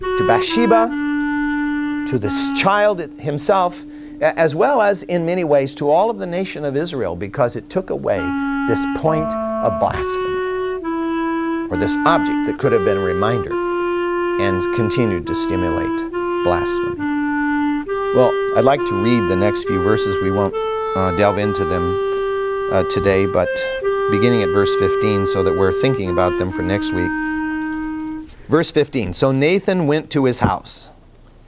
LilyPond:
\new Staff \with { instrumentName = "clarinet" } { \time 4/4 \tempo 4 = 68 fis'8 e'8 d'4. cis'8 d'4~ | d'1~ | d'4~ d'16 cis'4 a4 fis'8.~ | fis'16 e'4 d'4 g'4 f'8.~ |
f'4~ f'16 e'4 f'4 d'8.~ | d'16 g'4 f'4 g'4 a'8.~ | a'16 g'2~ g'16 c''8 g'4~ | g'4. f'8 dis'2 | }